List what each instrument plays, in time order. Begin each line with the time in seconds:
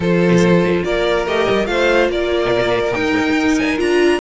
0.00 cello F3, viola F4, violin A4 C5
0.84 cello A#3, violin A#4 D5
1.26 cello A3, viola G4, violin D#5
1.49 cello G3
1.66 cello A3, viola F4, violin C5 F5
2.09 cello A#3, violin A#4 D5
2.94 viola D#4, cello D#4, violin G5
3.57 violin G#5
3.77 cello D4, viola F4, violin A#5